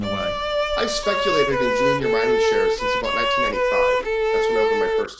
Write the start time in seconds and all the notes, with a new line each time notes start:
0.02 D5
1.02 C#5
1.50 B4
2.01 A4
2.78 B4
3.04 C#5
3.52 B4
4.04 A4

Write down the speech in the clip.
the way. I've speculated in junior mining shares since about 1995. That's when I opened my first